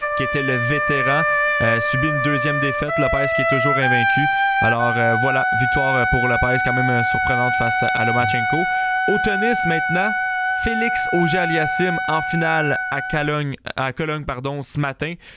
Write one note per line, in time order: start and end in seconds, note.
0.01 2.87 D5
2.87 3.81 E5
3.81 4.76 G5
4.77 13.32 F#5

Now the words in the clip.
qui était le vétéran, euh, subit une deuxième défaite. Lopez qui est toujours invaincu. Alors euh, voilà, victoire euh, pour Lopez, quand même euh, surprenante face à Lomachenko. Au tennis maintenant. Félix Auger-Aliassime en finale à Cologne, à Cologne pardon, ce matin.